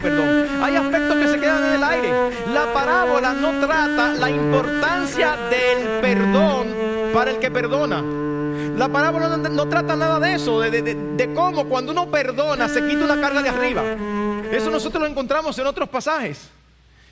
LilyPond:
\new Staff \with { instrumentName = "cello" } { \time 4/4 \tempo 4 = 129 d'4 cis'4 d'4 cis'4 | b4 ais4 b4 cis'4 | d'4 d4 d'8 cis'8 b8 ais8 | b8 a8 g4 a2 |
d1~ | d1~ | d2. d'4~ | d'8 cis'8 b8 a8 gis4 a4 | }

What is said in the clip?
perdón. Hay aspectos que se quedan en el aire. La parábola no trata la importancia del perdón para el que perdona. La parábola no, trata nada de eso, de, de cómo cuando uno perdona se quita una carga de arriba. Eso nosotros lo encontramos en otros pasajes.